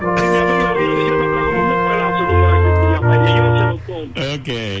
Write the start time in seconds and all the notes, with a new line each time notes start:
0.00 F3 F4 A#4 D5
0.74 D#3 G4 C5
1.51 F3 F4
2.25 F2 A4
2.62 D#4
2.98 A#2 D4 F4 A#4